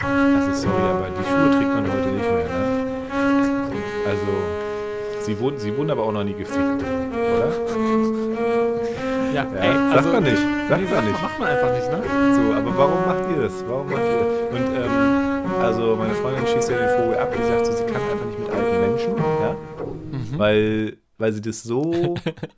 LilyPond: \new Staff \with { instrumentName = "double bass" } { \time 4/4 \tempo 4 = 97 cis'4 fis4 cis'4 c'8 ais8 | c'4 cis'4 gis2~ | gis2~ gis8 cis'8 c'8 ais8~ | ais8 a4 ais4 c'4 cis'8~ |
cis'8 d'4 dis'4 b4 cis'8~ | cis'8 fis2 ais4 c'8 | cis'4 fis4 gis8 ais8 b4 | ais4 gis4 ais4 dis4 | }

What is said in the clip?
also sorry, aber die Schuhe trägt man heute nicht mehr, ne? Also, sie wurden, sie wurden aber auch noch nie gefickt, oder? Ja, Ja, ey, sagt also, man nicht. Sagt nee, man sagt nicht. macht man einfach nicht, ne? So, aber warum macht ihr das? Warum macht ihr das? Und ähm, Also meine Freundin schießt ja den Vogel ab, die sagt so, sie kann einfach nicht mit alten Menschen, ja, Mhm. weil, weil sie das so,